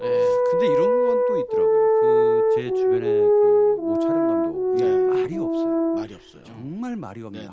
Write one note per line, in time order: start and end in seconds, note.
0.00 1.48 B4
1.48 2.62 A4
2.65 3.01 F#4
3.01 3.77 G#4
3.77 4.52 E4
4.52 5.28 F#4
5.31 6.07 E4